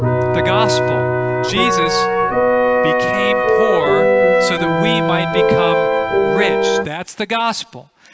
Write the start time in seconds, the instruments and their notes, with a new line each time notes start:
0.00 tuba B2, trombone D#4, horn F#4, trumpet B4
1.53 tuba F#3, trombone F#4, horn A#4, trumpet C#5
2.30 tuba B3, horn B4, trumpet D#5
3.43 tuba A3
3.82 tuba G3, trombone B3, trumpet E5
4.22 tuba F#3
4.56 tuba E3, trombone E4, trumpet G5
5.32 tuba A3, horn C5
6.10 tuba G3, horn A#4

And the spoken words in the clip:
the gospel. Jesus became poor so that we might become rich. That's the gospel.